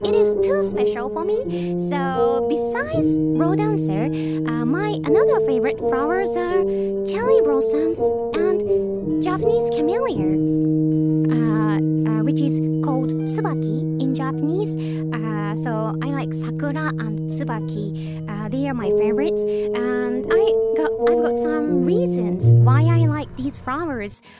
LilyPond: \new Staff \with { instrumentName = "tuba" } { \time 4/4 \tempo 4 = 83 gis8 g8 gis4 f4 ais4 | dis2. a4 | ais4 g4 a4 ais8 gis8 | g8 dis8 ais4 dis2~ |
dis1~ | dis1~ | dis2 gis2 | a4 ais4 f4 ais,4 | }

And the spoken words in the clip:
It is too special for me. So besides rhodonse, uh, my another favorite flowers are cherry blossoms and Japanese camellia uh, uh, which is called tsubaki in Japanese. Uh, so I like sakura and tsubaki. Uh, they are my favorites, and I got I've got some reasons why I like these flowers.